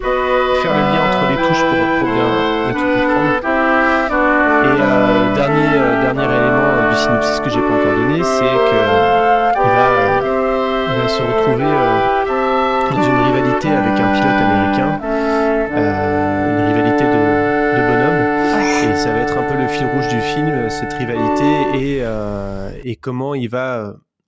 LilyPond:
<<
  \new Staff \with { instrumentName = "flute" } { \time 4/4 \tempo 4 = 88 dis''4 e''4 g''4 fis''4~ | fis''4 e''4 d''4 e''4~ | e''4 d''2. | e''4 f''4 g''8 f''16 g''16 e''4~ |
e''4 g''4 a''2 | g''2 e''4 fis''4~ | fis''1~ | fis''2. a''4 | }
  \new Staff \with { instrumentName = "oboe" } { \time 4/4 b'2. c''4 | b'8 a'8 g'4 fis'4 b'4 | a'8 g'8 fis'2 a'4 | c''2 d''4 c''4~ |
c''4 b'4 e''4 d''8 a'8 | b'2 a'2~ | a'1~ | a'1 | }
  \new Staff \with { instrumentName = "clarinet" } { \time 4/4 fis'4 b4 e'2 | d'4 e'4 d'2 | cis'4 a2 fis'4 | g'4 a'4 g'2 |
a'4 g'2 fis'4 | d'2 cis'4 d'4~ | d'1~ | d'2. fis'4 | }
  \new Staff \with { instrumentName = "bassoon" } { \time 4/4 b4 g8 fis8 e4 a4 | b4 c'4 b8 a8 g4 | a4 d2 d'4 | c'8 ais8 a4 b4 c'4~ |
c'8 a8 e'4 c'4 d'4 | g2 a4 d4~ | d1~ | d2. d'4 | }
>>